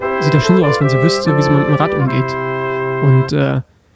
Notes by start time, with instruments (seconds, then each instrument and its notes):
0.00 tuba C4, trombone E4, horn G4, trumpet C5
0.20 tuba B3
0.42 tuba A3, horn A4
0.62 trombone F4, horn B4, trumpet D5
0.80 tuba G3, trombone G4, horn C5, trumpet E5
1.25 tuba F3, trombone A4, trumpet D5
1.66 tuba G3, trombone G4
1.86 horn B4
1.99 trombone F4
2.05 tuba C3, trombone E4, horn G4, trumpet C5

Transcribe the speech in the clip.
sieht das schon so aus, wenn sie wüsste, wie sie mit dem Rad umgeht. Und äh,